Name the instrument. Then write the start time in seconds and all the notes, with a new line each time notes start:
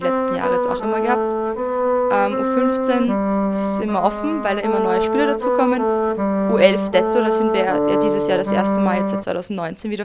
bassoon
0.00 C4
0.40 B3
0.79 A3
1.55 B3
2.29 C4
3.07 G3
3.87 G#3
4.61 A3
5.40 B3
5.77 A3
6.16 G3
6.91 A3
7.67 D3
8.44 G3